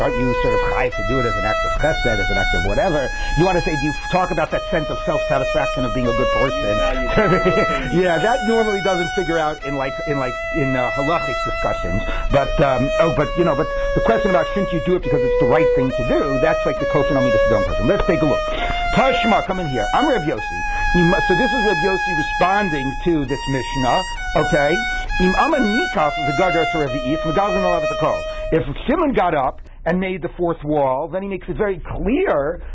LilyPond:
\new Staff \with { instrumentName = "violin" } { \time 4/4 \tempo 4 = 67 b'4 e''4 fis''4 gis''4~ | gis''4 dis''4.~ dis''16 cis''8 dis''8 e''16~ | e''8. fis''2 e''4~ e''16~ | e''4.~ e''16 dis''4 cis''4~ cis''16~ |
cis''8. b'4 dis''4 cis''4 dis''16~ | dis''8. f''4 fis''4 gis''4~ gis''16~ | gis''2 ais''4 fis''4 | gis''8 fis''8 f''4 dis''2 | }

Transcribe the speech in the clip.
Aren't you sort of high to do it as an act of chesed, as an act of whatever? You want to say? Do you talk about that sense of self satisfaction of being a good person? yeah, that normally doesn't figure out in like in like in uh, halachic discussions. But um, oh, but you know, but the question about shouldn't you do it because it's the right thing to do? That's like the Kofan Amidasodom question. Let's take a look. Tashma, come here. I'm Reb Yossi. So this is Reb Yossi responding to this Mishnah. Okay, Im Ama Nikaf the Gadar Sarevi'is Megalgan Alav call. If Shimon got up and made the fourth wall, then he makes it very clear